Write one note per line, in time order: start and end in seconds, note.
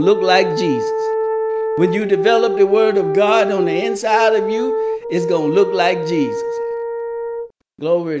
0.00 2.00 A4
2.00 4.00 G4
4.00 5.00 A4
5.01 7.50 A#4